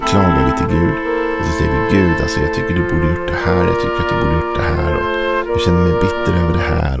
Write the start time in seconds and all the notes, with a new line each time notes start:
0.00 A3 C4 E4 A4
0.68 E4 A4 C5
1.04 A#3
1.37 A3
2.71 F3 F4
3.38 A#3 A#4 D5
4.75 A3 C5
5.44 A#3 A#4 D5
6.14 A#2